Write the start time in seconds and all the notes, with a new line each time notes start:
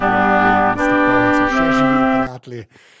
0.00 G3 B3 D4 G4
0.75 B3 D4 G4 D5
1.49 C4 E5